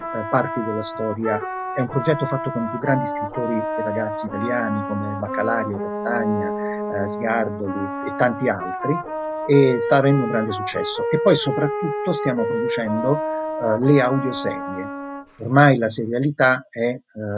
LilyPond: \new Staff \with { instrumentName = "trombone" } { \time 4/4 \tempo 4 = 126 e'2~ e'8 a'8 fis'4 | e'2 d'4 dis'4~ | dis'4 cis'2 c'4 | gis1 |
cis'2 fis'8 f'8 dis'4 | ais'4 gis'4 fis'8 gis'8 ais'4 | gis'2 ais'4 dis'4~ | dis'4 cis'2. | }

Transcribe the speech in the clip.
parti della storia è un progetto fatto con i più grandi scrittori e ragazzi italiani come Baccalario, Castagna, eh, Sgardoli e tanti altri e sta avendo un grande successo. E poi soprattutto stiamo producendo eh, le audioserie. Ormai la serialità è eh,